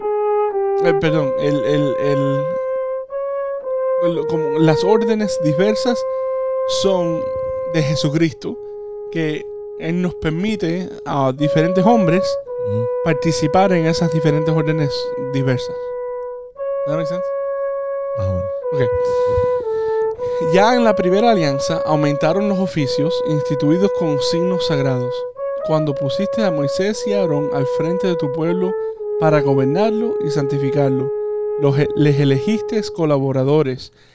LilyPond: \new Staff \with { instrumentName = "horn" } { \time 4/4 \tempo 4 = 58 gis'8 g'8 c''2 cis''8 c''8 | ais'4 c''2. | gis'2. cis''4 | b'1 |
cis''2 b'4 a'8 b'8 | cis''2 b'2~ | b'8 cis''16 dis''16 cis''4 b'4. a'8 | gis'1 | }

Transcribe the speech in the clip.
eh, perdón, el, el- el- el- como las órdenes diversas son de Jesucristo, que Él nos permite a diferentes hombres Participar en esas diferentes órdenes diversas. ¿Does that make sense? Más o menos. Ok. Ya en la primera alianza aumentaron los oficios instituidos con signos sagrados. Cuando pusiste a Moisés y a Aarón al frente de tu pueblo para gobernarlo y santificarlo, los, e- les elegiste colaboradores,